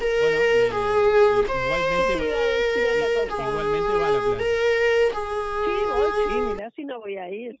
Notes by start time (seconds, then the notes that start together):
0.00 A#4
0.71 G#4
1.48 C5
2.19 A#4
3.29 G#4
4.39 A#4
5.13 G#4